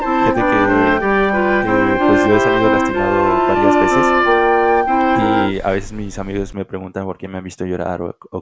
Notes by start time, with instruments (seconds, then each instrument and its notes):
0.00 bassoon C4, clarinet E4, oboe C5, flute A5
0.33 bassoon B3, clarinet D4, oboe D5, flute G5
0.68 bassoon A3, oboe C5
0.99 bassoon G3, clarinet G4, oboe D5
1.32 clarinet F4, oboe B4
1.64 bassoon C4, clarinet E4, oboe C5
1.96 bassoon D4, clarinet F4
2.29 bassoon E4, clarinet G4
2.60 bassoon C4, clarinet E4
2.91 clarinet F4, bassoon F4, flute A5
3.24 bassoon E4
3.54 bassoon D4, oboe D5
3.89 bassoon C4
4.24 bassoon A#3, flute G5
4.85 bassoon C4, clarinet E4, oboe C5
5.20 oboe A#4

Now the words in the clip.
gente que eh, pues yo he salido lastimado varias veces y a veces mis amigos me preguntan por qué me han visto llorar o, o